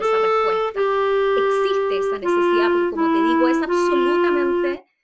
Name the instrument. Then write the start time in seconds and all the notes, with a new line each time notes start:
clarinet
0.00 A4
0.74 G4
2.22 F4
2.93 E4
3.66 F4